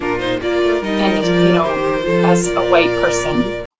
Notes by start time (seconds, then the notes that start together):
0.00 A#2 D4 F4 A#4
0.19 D#4 C5
0.41 A#3 F4 A#4 D5
0.62 A3
0.81 G3 D#4 D#5
1.21 F3 F4 D5
1.61 D#3 G4 C5
2.00 F4 A4
2.07 F3
2.42 A#2 A#4 D5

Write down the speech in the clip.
and you know as a white person